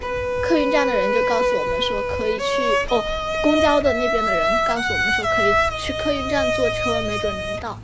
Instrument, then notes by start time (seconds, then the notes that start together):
violin
0.01 B4
2.38 C#5
2.88 D#5
3.84 E5
4.76 F#5
5.23 E5
5.69 D#5